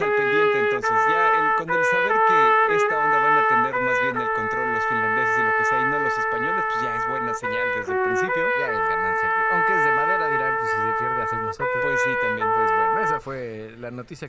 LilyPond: \new Staff \with { instrumentName = "trumpet" } { \time 4/4 \tempo 4 = 145 gis'2 a'2 | b'4 a'4. gis'8 a'4~ | a'4 b'4 a'2~ | a'1~ |
a'2 b'4 fis'4 | b'4 a'2.~ | a'1 | b'2 a'2 | }